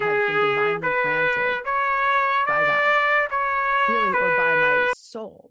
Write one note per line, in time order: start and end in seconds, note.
0.00 0.81 G#4
0.82 1.64 B4
1.64 2.46 C#5
2.46 3.28 D5
3.30 4.12 C#5
4.12 4.93 B4